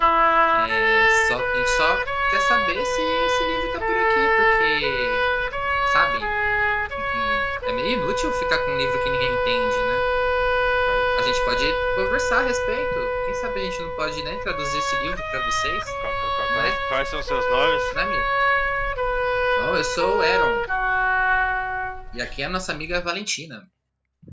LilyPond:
\new Staff \with { instrumentName = "oboe" } { \time 4/4 \tempo 4 = 87 e'4 a'4 b'4 cis''4 | b'4. a'4. b'4 | cis''4 gis'4 cis''4 b'4~ | b'1~ |
b'1~ | b'4 cis''4 dis''4 cis''4~ | cis''4 b'4 cis''4. b'8~ | b'4 ais'4 fis'2 | }